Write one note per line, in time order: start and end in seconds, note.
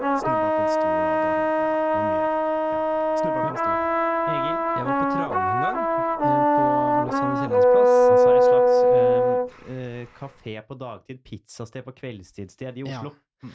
0.00 0.22 C#4
0.23 3.54 D#4
3.54 4.84 E4
4.84 5.28 C#4
5.33 5.74 F#4
5.74 6.18 E4
6.18 7.07 D4
7.09 7.49 C#4
7.49 9.48 B3